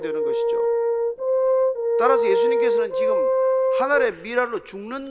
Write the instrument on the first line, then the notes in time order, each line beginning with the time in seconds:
horn
0.00 A#4
1.18 C5
1.75 A#4
2.89 C5
3.93 A#4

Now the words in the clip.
되는 것이죠. 따라서 예수님께서는 지금 하늘의 미랄로 죽는